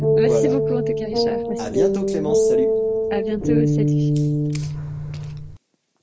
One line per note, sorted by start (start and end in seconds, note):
0.00 1.12 A3
1.12 1.69 A#3
1.73 2.26 G3
2.26 3.39 A3
3.43 4.57 D3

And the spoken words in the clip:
Merci beaucoup en tout cas, Richard. À bientôt, Clémence. Salut. À bientôt. Salut.